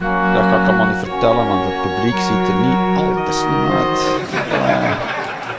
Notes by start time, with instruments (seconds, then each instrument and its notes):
0.00 cello F#3, saxophone A#3 C#4, oboe F#4
1.04 cello A#3, saxophone C#4 F#4, oboe C#5
2.09 cello F#3, saxophone F#4 A#4
3.15 cello D#3, oboe D#5
3.66 saxophone C5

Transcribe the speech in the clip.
Dat ga ik allemaal niet vertellen, want het publiek ziet er niet al te slim uit.